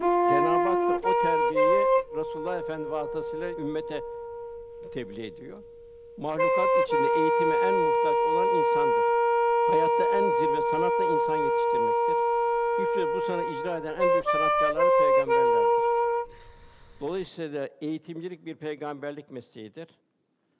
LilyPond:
\new Staff \with { instrumentName = "saxophone" } { \time 4/4 \tempo 4 = 118 f'2 ais'4 c''4 | ais'1~ | ais'1~ | ais'8 c''4 ais'2~ ais'8~ |
ais'1~ | ais'1~ | ais'2.~ ais'8 c''8 | d''4 c''4 ais'2 | }